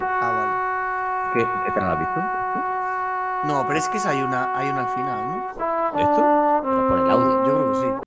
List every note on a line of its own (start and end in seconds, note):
0.00 5.56 F#4
5.58 5.93 E4
5.93 6.62 D4
6.62 8.02 C4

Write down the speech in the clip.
Ah, vale. ¿esta no la has visto? ¿Esto? No, pero es que esa hay una, hay una al final, ¿no? ¿De esto? Pero por el Yo creo- audio. Yo, creo que sí.